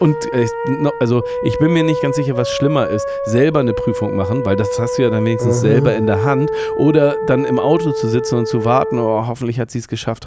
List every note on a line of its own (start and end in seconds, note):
0.00 1.15 A#4
1.18 2.31 B4
2.31 3.46 C#5
3.48 5.75 B4
5.75 9.21 A4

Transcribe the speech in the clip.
Und äh, also ich bin mir nicht ganz sicher, was schlimmer ist. Selber eine Prüfung machen, weil das hast du ja dann wenigstens Mhm. selber in der Hand. Oder dann im Auto zu sitzen und zu warten, oh, hoffentlich hat sie es geschafft,